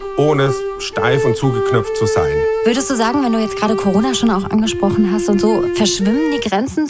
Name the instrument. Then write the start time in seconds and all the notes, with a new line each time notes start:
viola
0.00 G4
0.92 A4
1.42 G4
1.83 A4
2.74 G4
4.64 F4
6.00 A#4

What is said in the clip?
ohne steif und zugeknöpft zu sein. Würdest du sagen, wenn du jetzt gerade Corona schon auch angesprochen hast und so, verschwimmen die Grenzen